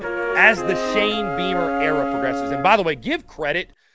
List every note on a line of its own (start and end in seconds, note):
0.00 0.56 A#3
0.00 0.27 F4
0.00 0.56 A#4
0.00 0.54 C#5
0.27 0.53 F#4
0.53 1.10 C4
0.53 0.81 F4
0.53 2.73 G#4
0.60 1.10 D#5
0.84 1.10 D#4
1.10 2.72 C#4
1.10 2.74 C#4
1.10 2.72 F5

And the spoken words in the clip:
as the Shane Beamer era progresses. And by the way, give credit